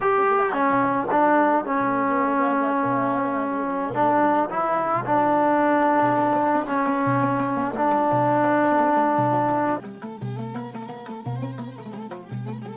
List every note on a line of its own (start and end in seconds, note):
0.00 0.52 G4
0.52 1.07 C#4
1.11 1.65 D4
1.65 3.94 C#4
3.94 4.49 D4
4.50 5.04 E4
5.05 6.65 D4
6.65 7.75 C#4
7.76 9.80 D4